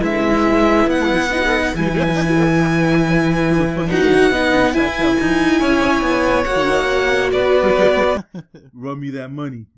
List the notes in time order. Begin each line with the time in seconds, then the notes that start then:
0.00 G#3 E4 B4 E5
0.86 B3 F#5
1.31 D#4
1.74 E3 E4 G#5
3.89 D#4 F#4 F#5
4.31 B3 D#4
4.73 E4 G#5
5.20 D#4
5.59 C#4 C#5
6.01 B3
6.44 A#3 F#4 F#5
7.32 B3 B4 D5